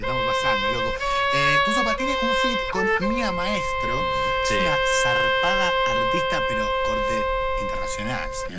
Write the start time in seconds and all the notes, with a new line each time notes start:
0.02 C5
0.99 C#5
1.97 C5
2.75 A4
3.01 C5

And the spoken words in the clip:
estamos pasando, loco. Eh, tu sopa tiene un fit con Mía Maestro. Sí. Es una zarpada artista, pero corte internacional. señor.